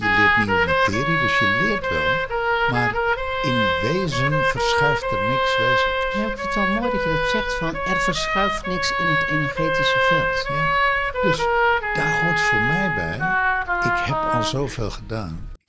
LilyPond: \new Staff \with { instrumentName = "oboe" } { \time 4/4 \tempo 4 = 132 gis'4 ais'8 c''8 cis''2 | c''4 ais'4 gis'8 ais'8 c''4~ | c''4 cis''8 c''8 ais'4 c''4~ | c''2 cis''4 b'4~ |
b'4 cis''4 dis''4 cis''4~ | cis''4 c''2 cis''4~ | cis''8 b'8 ais'4 gis'2~ | gis'4 fis'4 f'4 dis'4 | }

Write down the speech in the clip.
je leert nieuwe materie, dus je leert wel, maar in wezen verschuift er niks wezenlijks. Nee, ik vind het wel mooi dat je dat zegt van er verschuift niks in het energetische veld. Ja, dus daar hoort voor mij bij, ik heb al zoveel gedaan. Ik